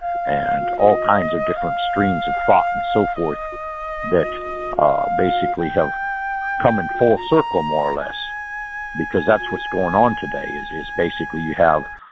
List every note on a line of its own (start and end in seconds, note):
0.00 0.78 F5
0.78 1.55 D#5
1.55 3.15 F5
3.15 4.75 D#5
4.76 5.56 F5
5.57 7.16 G5
7.16 7.96 A#5
7.99 11.99 G#5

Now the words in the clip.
and all kinds of different streams of thought and so forth that uh, basically have come in full circle more or less because that's what's going on today is, is basically you have